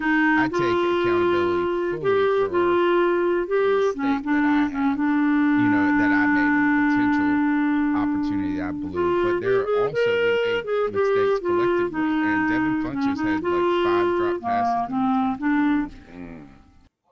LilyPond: \new Staff \with { instrumentName = "clarinet" } { \time 4/4 \tempo 4 = 121 dis'4 f'2. | g'4 f'2 g'4 | cis'8 d'4 cis'8 d'2~ | d'1~ |
d'2 f'4 g'8 gis'8 | ais'4. gis'8 g'4 f'4 | dis'2 cis'8 dis'8 f'4~ | f'4 ais4 c'4 d'4 | }